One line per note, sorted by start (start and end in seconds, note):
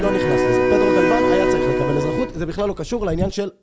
0.00 2.30 B2
0.00 2.28 D#4
0.00 2.31 F#4
0.00 2.30 B4